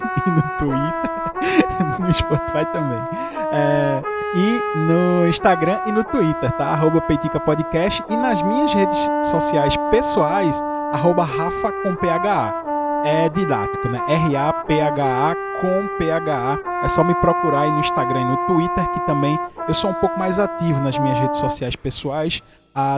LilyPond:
\new Staff \with { instrumentName = "trombone" } { \time 4/4 \tempo 4 = 89 fis'4 e'4 fis'4 e'4~ | e'4 dis'4 gis'2 | fis'4 e'2. | d'1~ |
d'8. g'4 f'8 e'8 d'4 g'16~ | g'8. f'8 e'8 d'8 g'4.~ g'16~ | g'8. f'2.~ f'16~ | f'4 e'2 d'4 | }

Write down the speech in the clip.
e no Twitter, no Spotify também. É, e no Instagram e no Twitter, tá? Arroba Peitica Podcast e nas minhas redes sociais pessoais, arroba Rafa com PHA. É didático, né? R-A-P-H-A com P-H-A é só me procurar aí no Instagram e no Twitter, que também eu sou um pouco mais ativo nas minhas redes sociais pessoais. A